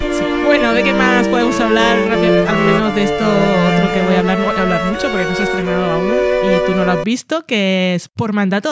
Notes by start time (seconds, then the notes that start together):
0.00 A#3 D4 F4 D5
0.68 G3 E4 A#4
1.38 A3 A4 C#5
1.77 G3
2.11 F3 F4 D5
2.45 E3 G4 C#5 E5
2.81 D3 A4 D5 F5
3.20 E3
3.53 F3
3.90 G3
4.23 A3 C#5 E5
4.92 A#3 F#4 F#5
5.64 B3 B4 D5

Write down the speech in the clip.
Sí. Bueno, ¿de qué más podemos hablar? rápido? Al menos de esto otro que voy a hablar, no voy a hablar mucho porque no se ha estrenado aún y tú no lo has visto, que es Por Mandato